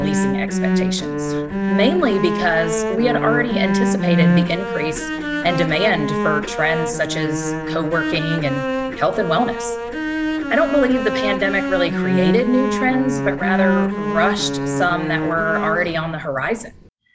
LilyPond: \new Staff \with { instrumentName = "cello" } { \time 4/4 \tempo 4 = 121 g4 fis4 d4 g4 | gis4 a4 d4 g4 | f4 ais4 dis'8 d'8 c'8 ais8 | gis4 ais4 dis2 |
dis'8 d'8 c'4 ais2 | dis'4 cis'4 c'4 cis'4 | fis4 gis4 cis4 g4 | gis4 cis4 dis4 gis4 | }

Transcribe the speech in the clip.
leasing expectations mainly because we had already anticipated the increase and demand for trends such as co working and health and wellness. I don't believe the pandemic really created new trends, but rather rushed some that were already on the horizon.